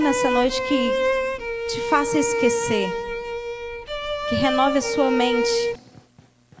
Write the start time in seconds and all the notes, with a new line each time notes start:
0.00 B4
0.48 C5
1.38 A#4
3.87 D5
4.80 A#4